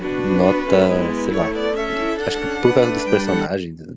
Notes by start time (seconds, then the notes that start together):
0.00 B2 D4 F#4 B4
0.45 B3
0.66 A3 C#4
0.87 G#3 B3 E4
1.32 A3 C#5
1.52 B3 D5
1.73 C#4 A4 E5
1.98 E4
2.16 D4 F#5
2.39 C#4
2.61 B3 B4
2.84 A3
3.05 G3 G5
3.25 A4 F#5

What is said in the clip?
nota, sei lá, acho que por causa dos personagens